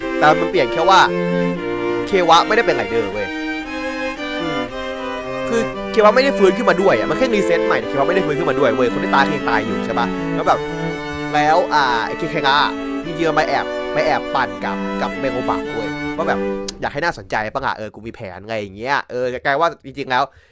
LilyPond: <<
  \new Staff \with { instrumentName = "violin" } { \time 4/4 \tempo 4 = 115 c''4 d''4 c''4 ais'4 | f''2 g''4 gis''4 | g''8 f''8 dis''2 d''4~ | d''4 e''4 c''4 d''4 |
e''1 | fis''2 e''2~ | e''4 d''2. | e''2 fis''4 b'4 | }
  \new Staff \with { instrumentName = "violin" } { \time 4/4 g'8 a'8 ais'4 a'4 f'4 | ais'2. c''4 | d''4 c''8 b'8 c''4 b'4~ | b'2 a'4 g'4~ |
g'4 b'4 a'2~ | a'1~ | a'8 g'8 fis'2. | b'4 a'2 g'4 | }
  \new Staff \with { instrumentName = "viola" } { \time 4/4 e'4 f'4. c'8 d'4~ | d'8 dis'8 f'8 d'8 dis'2 | d'4 g'2.~ | g'4 e'2 d'4 |
c'4 d'4 cis'8 b8 cis'4 | d'1 | cis'4 d'2.~ | d'4 cis'4 d'2 | }
  \new Staff \with { instrumentName = "cello" } { \time 4/4 c'4 ais4 f4 ais,4 | ais8 c'8 d'8 ais8 dis'4 c'4 | b4 c'4 c4 g4~ | g4 gis4 a4 b4 |
c'4 g4 a8 g8 fis8 e8 | d8 e8 d4 a2~ | a4 b2. | g4 a4 d4 g4 | }
>>